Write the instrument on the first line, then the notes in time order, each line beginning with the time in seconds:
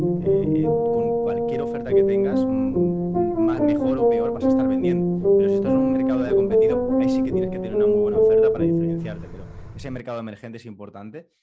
tuba
0.00 F3
0.24 G3
0.43 D#3
0.62 A#3
1.90 G3
2.31 C4
2.74 F3
3.14 F4
3.35 E4
3.58 D4
3.79 C4
3.98 A#3
4.41 C4
4.81 F3
5.23 G3
5.65 C4
6.28 G3
6.50 A3
6.69 B3
6.88 C4
7.31 F#3
7.72 G#3
8.14 A3
8.58 E3